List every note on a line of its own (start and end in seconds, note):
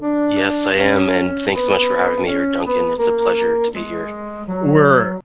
0.00 0.74 D4
0.75 1.49 C#4
1.53 2.25 B3
2.25 2.62 C#4
2.65 2.97 B3
2.97 3.71 A#3
3.74 4.47 G#3
4.47 5.21 F#3